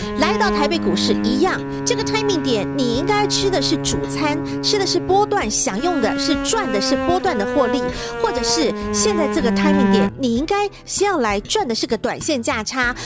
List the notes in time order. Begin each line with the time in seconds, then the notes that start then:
0.00 G#3
0.72 G#2
1.44 C#3
5.78 C#4
6.51 C4
7.20 B3
7.94 A#3
8.66 G#3
9.39 G3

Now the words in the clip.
来到台北股市一样，这个 timing 点，你应该吃的是主餐，吃的是波段，享用的是赚的是波段的获利，或者是现在这个 timing 点，你应该先要来赚的是个短线价差。